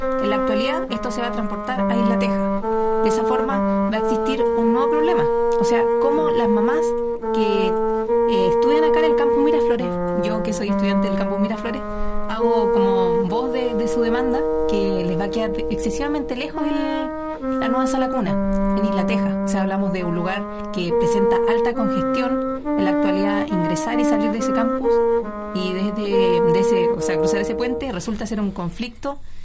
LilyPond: \new Staff \with { instrumentName = "bassoon" } { \time 4/4 \tempo 4 = 69 c'4 gis4 g4 a4 | g8 a8 ais2.~ | ais16 a4 ais2 f8.~ | f16 g4 gis4 ais4 dis8.~ |
dis2. dis'4 | c'4 g2 gis4 | ais4 c'4 d'4 dis'8 d'8 | c'8 ais8 gis4 ais4 dis4 | }